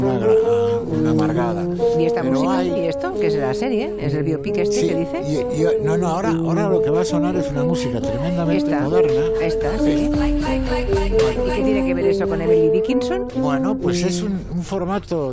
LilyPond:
\new Staff \with { instrumentName = "tuba" } { \time 4/4 \tempo 4 = 135 g8 a8 ais4 dis4 f4 | ais4 c'4 cis'4 gis4~ | gis4 cis4 gis4 cis'4 | b8 a8 gis8 fis8 e4 a4 |
d'8 cis'8 b4 cis'4 d'4 | a2 d'4. c'8 | b8 g8 a8 b8 c'4 g4 | a4 b4 c'4 f4 | }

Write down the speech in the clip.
una, una amargada. ¿Y esta música? ¿Y esto? Que es la serie? ¿Es el biopic este que dice? no, no, ahora, ahora lo que va a sonar es una música tremendamente moderna. Esta, sí. Bueno, ¿Y qué tiene que ver eso con Emily Dickinson? Bueno, pues es un, un formato